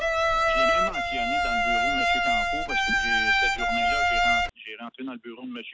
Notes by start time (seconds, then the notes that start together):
0.00 E5
0.93 F5
2.68 G5
3.58 F5